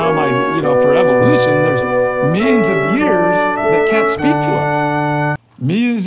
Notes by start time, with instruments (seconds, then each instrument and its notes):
0.00 tuba A#3, trombone C#4, horn F#4, trumpet C#5
0.61 trombone B3, tuba B3, trumpet D5
1.19 tuba B2
1.81 tuba B3
2.38 tuba A3, trombone C#4, horn A4, trumpet E5
2.71 tuba G3
2.99 tuba F#3, trombone D4, trumpet D5
3.56 tuba A3, trumpet E5
3.89 trombone C#4
4.17 tuba D3, trombone D4, trumpet F#5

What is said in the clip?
I'm like, you know, for evolution, there's millions of years that can't speak to us. Millions